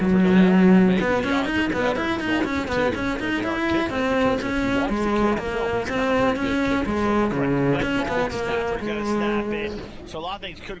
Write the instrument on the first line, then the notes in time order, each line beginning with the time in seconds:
cello
0.00 F#3
1.00 B3
1.23 C#4
1.45 D#4
1.72 B3
1.95 E4
2.19 D#4
2.44 C#4
2.67 B3
2.94 C#4
3.19 D#4
3.43 E4
3.90 C4
4.41 C#4
4.89 G#3
5.38 A#3
5.89 C4
6.36 C#4
6.85 G#3
7.30 C#3
7.82 C#4
8.08 B3
8.30 A#3
8.80 G#3